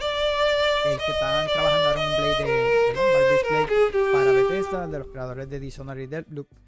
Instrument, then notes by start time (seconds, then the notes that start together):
violin
0.00 D5
0.99 D#5
1.47 D5
1.96 D#5
2.45 A#4
2.95 C5
3.43 A#4
3.68 G#4
3.92 G4